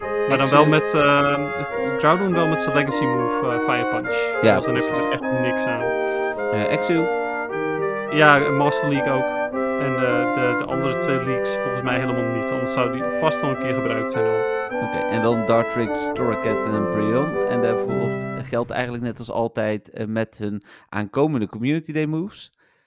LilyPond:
<<
  \new Staff \with { instrumentName = "trumpet" } { \time 4/4 \tempo 4 = 104 dis''2 f''4. fis''8 | gis''4 ais''8 cis''8 fis''4 f''4 | dis''4 gis''4 g''4 f''4~ | f''4 g''8 d''8 e''8 f''8 a''8 g''8~ |
g''8 e''4 f''4 e''4 d''8~ | d''8 e''2 d''4 e''8~ | e''8 fis''4 g''4 e''4 fis''8 | e''4 d''2 e''4 | }
  \new Staff \with { instrumentName = "horn" } { \time 4/4 c''2 cis''2 | dis''4 ais'4. c''8 d''8 c''8 | ais'4 c''4 g'4 c''4 | ais'2~ ais'8 c''4 d''8~ |
d''8 c''4. b'8 c''4 b'8~ | b'8 c''2 d''4 c''8~ | c''4. b'4 a'4.~ | a'2 g'2 | }
  \new Staff \with { instrumentName = "trombone" } { \time 4/4 gis'2. ais'4 | gis'4 f'4 fis'4 ais'8 gis'8 | g'8 f'8 dis'2. | d'4 g'4. f'8 e'8 d'8~ |
d'8 g'4 f'4 g'4.~ | g'1~ | g'8 a'4 d'4 e'4 d'8 | c'2 b4 g4 | }
  \new Staff \with { instrumentName = "tuba" } { \time 4/4 gis2 cis'4 c'8 ais8 | c'4 d'4 dis'4 ais4 | dis'8 d'8 c'4 ais4 gis4 | ais4 dis8 g4 a4 b8~ |
b8 c'4 d'4 e8 f8 g8~ | g8 c'2 b4 c'8~ | c'8 a4 b4 cis'8 a8 d'8 | a8 g8 f4 g4 c4 | }
>>